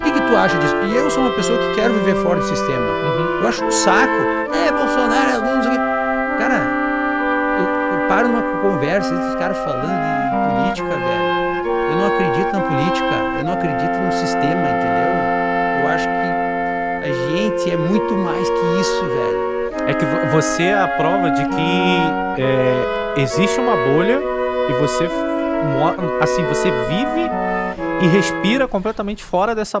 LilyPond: <<
  \new Staff \with { instrumentName = "flute" } { \time 4/4 \tempo 4 = 67 e''2 d''2 | c''4 d''4 e''4 d''4~ | d''2 dis''4 f''4 | gis''4 g''2 f''4~ |
f''2. c''4 | cis''2 dis''4 f''4 | fis''4 e''2 dis''4 | e''4 dis''2 cis''4 | }
  \new Staff \with { instrumentName = "oboe" } { \time 4/4 g'4 c''4. b'4. | a'4 g'2.~ | g'2. gis'8 ais'8 | c''4 cis''4 c''4 a'4~ |
a'1 | ais'2 gis'2 | ais'4 b'4 cis''4 b'4~ | b'8 ais'8 b'4. a'8 gis'4 | }
  \new Staff \with { instrumentName = "clarinet" } { \time 4/4 e'8 f'8 g'2~ g'8 f'8 | e'4 d'4 c'4 d'4~ | d'2 c'2 | f'2 e'4 c'4~ |
c'2. f'4~ | f'4 fis'4 dis'4 cis'4~ | cis'4 gis'4 fis'2 | e'4 fis'4 b4 e'4 | }
  \new Staff \with { instrumentName = "bassoon" } { \time 4/4 c8 d8 e8 f8 g4 e4 | a4 b4 c'2 | b2 c'4 gis8 g8 | f4 ais4 c'4 f4~ |
f1 | ais2 c'4 cis'4 | fis4 gis4 ais4 b4 | cis'4 b8 a8 gis8 fis8 e4 | }
>>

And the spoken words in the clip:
que, que tu acha disso? E eu sou uma pessoa que quero viver fora do sistema. Eu acho um saco. É, Bolsonaro é aluno, não. Cara, eu, eu paro numa conversa, os caras falando de política, velho. Eu não acredito na política, eu não acredito no sistema, entendeu? Eu acho que a gente é muito mais que isso, velho. É que vo- você é a prova de que é, existe uma bolha e você f- mo- assim você vive e respira completamente fora dessa